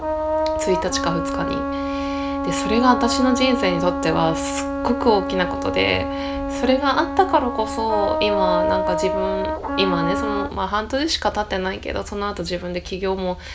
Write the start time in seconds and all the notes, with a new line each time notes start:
0.00 D#4
0.88 C#4
7.89 D#4
9.67 C#4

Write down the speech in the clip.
1日か2日に。でそれが私の人生にとってはすっごく大きなことでそれがあったからこそ今なんか自分今ねその、まあ、半年しか経ってないけどその後自分で起業も